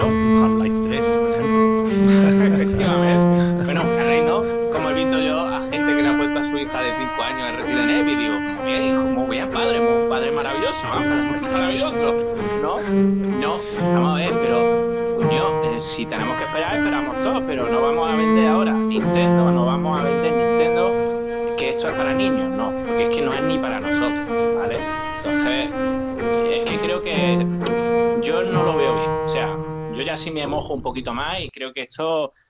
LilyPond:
\new Staff \with { instrumentName = "double bass" } { \time 4/4 \tempo 4 = 63 a4 ais8 a8 g4 f4 | ais4 c'4 d'4 dis'4 | d'4 c'4 ais4 dis'8 d'8 | c'8 ais8 gis8 g8 gis8 f8 ais4 |
dis4 dis'8 d'8 c'8 ais8 a4 | f4 ais2 c'4 | ais8 c'8 d'8 ais8 dis'8 d'8 c'8 ais8 | gis8 f8 ais4 dis2 | }